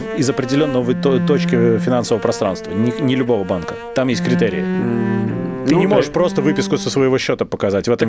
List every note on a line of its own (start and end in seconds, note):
0.00 0.20 A3
0.20 0.41 A#3
0.41 0.81 C4
0.81 2.04 F3
2.04 2.45 A#3
2.45 3.27 A3
3.27 4.09 A#3
4.12 4.48 F3
4.48 4.88 F#3
4.88 5.28 G3
5.30 5.71 C3
5.71 6.11 D3
6.14 6.96 G3